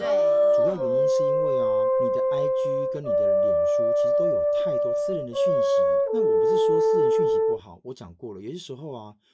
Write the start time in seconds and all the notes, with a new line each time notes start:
0.00 D5
0.77 C5
3.04 D5
5.32 C#5
6.07 A4